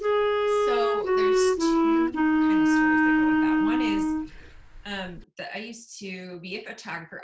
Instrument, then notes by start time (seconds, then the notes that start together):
clarinet
0.00 G#4
1.03 F#4
1.56 E4
2.13 D#4